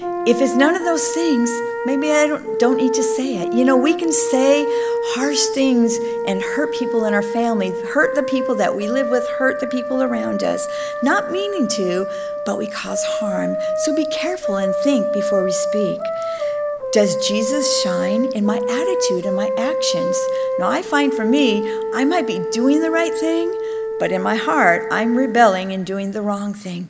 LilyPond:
\new Staff \with { instrumentName = "horn" } { \time 4/4 \tempo 4 = 75 f'4 ais'2 a'4 | f'4 ais'4. a'8 ais'4~ | ais'2 c''4 d''4~ | d''1 |
dis''2 d''2 | e''8 d''8 c''2 b'4 | c''2 a'2~ | a'1 | }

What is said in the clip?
If it's none of those things, maybe I don't, don't need to say it. You know, we can say harsh things and hurt people in our family, hurt the people that we live with, hurt the people around us, not meaning to, but we cause harm. So be careful and think before we speak. Does Jesus shine in my attitude and my actions? Now, I find for me, I might be doing the right thing, but in my heart, I'm rebelling and doing the wrong thing.